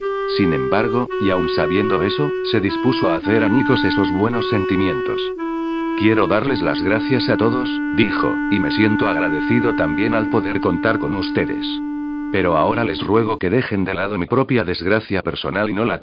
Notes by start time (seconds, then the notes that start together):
0.00 G4
1.07 F#4
2.66 E4
3.21 D4
4.29 F#4
5.35 E4
6.43 D4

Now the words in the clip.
Sin embargo, y aun sabiendo eso, se dispuso a hacer añicos esos buenos sentimientos. Quiero darles las gracias a todos, dijo, y me siento agradecido también al poder contar con ustedes. Pero ahora les ruego que dejen de lado mi propia desgracia personal y no la